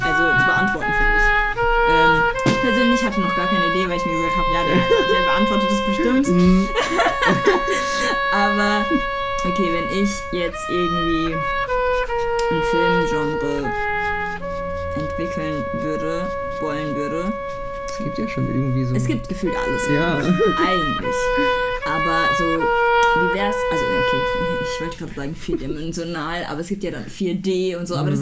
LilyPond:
\new Staff \with { instrumentName = "oboe" } { \time 4/4 \tempo 4 = 77 fis'4 gis'4 ais'4 c''4 | cis''4 c''2. | cis''1~ | cis''4. dis''4 cis''8 b'8 ais'8~ |
ais'4. gis'4 cis''4.~ | cis''1~ | cis''4 b'4 dis''4 b'4 | cis''4 ais'4 b'2 | }